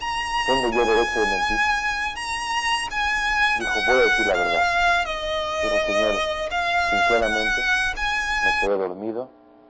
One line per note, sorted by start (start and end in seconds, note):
0.00 0.72 A#5
0.72 2.15 G#5
2.15 2.88 A#5
2.90 3.60 G#5
3.60 4.32 F#5
4.34 5.05 F5
5.05 6.49 D#5
6.50 7.22 F5
7.22 7.94 F#5
7.96 8.67 G#5